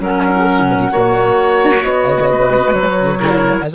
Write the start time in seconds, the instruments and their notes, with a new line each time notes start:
0.00 bassoon F#3, clarinet C#4, oboe A#4, flute F#5
0.91 bassoon A#3, clarinet F#4, oboe C#5
1.82 bassoon B3, flute D#5
2.31 oboe B4
2.73 bassoon F#3, flute C#5
3.19 clarinet E4, oboe A#4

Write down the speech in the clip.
it. Ah, I know somebody from there. As I go, your grandma. As